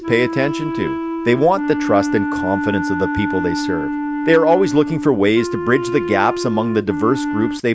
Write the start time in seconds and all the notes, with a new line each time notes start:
0.00 E4
1.52 D4
5.32 F4
6.84 D4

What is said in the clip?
pay attention to. They want the trust and confidence of the people they serve. They are always looking for ways to bridge the gaps among the diverse groups they